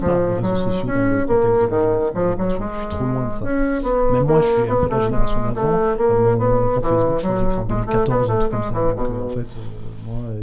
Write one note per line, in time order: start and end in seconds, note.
0.00 0.41 F3
0.41 0.84 F#3
0.86 1.27 C#4
1.27 1.69 A#3
1.69 2.11 D#3
2.14 2.35 F3
2.37 2.58 F#3
2.59 3.42 G#3
3.42 3.82 C#4
3.82 4.24 B3
4.27 4.67 A#3
4.67 4.88 B3
4.89 5.10 A3
5.10 5.52 G#3
5.54 5.97 A3
5.97 6.38 A#3
6.38 6.80 B3
6.82 7.22 E3
7.22 7.64 F#3
7.68 7.85 G#3
7.85 8.07 A3
8.09 8.27 B3
8.27 8.48 A3
8.51 8.72 G#3
8.72 8.94 E3
8.96 9.38 B2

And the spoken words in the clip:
pas les réseaux sociaux dans le contexte de la jeunesse maintenant. je suis trop loin de ça. Même moi, je suis un peu de la génération d'avant. Euh, mon compte Facebook, je crois que j'ai créé en 2014, un truc comme ça. Donc, euh, en fait, euh, moi,